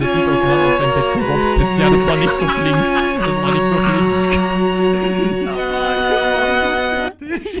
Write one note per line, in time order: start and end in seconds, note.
0.00 0.40 C#4
0.00 0.79 F4
0.00 1.20 C#5
0.00 0.79 G#5
0.46 0.79 B3
0.79 1.19 A#3
0.79 2.76 F#4
0.79 2.38 A#5
1.20 1.59 G#3
1.20 1.58 B4
1.58 2.01 F#3
1.58 5.52 C#5
2.02 2.38 A#3
2.38 3.17 C#4
2.38 3.17 G#5
2.77 3.16 F4
3.19 5.56 F#3
3.19 7.08 F#4
3.19 5.57 A#5
5.54 7.08 B3
5.54 7.08 D#5
5.54 7.08 F#5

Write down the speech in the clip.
das Lied aus dem Mann aus deinem Bett gerobbt bist. Ja, das war nicht so flink. Das war nicht so flink. Da war ich aber auch so fertig.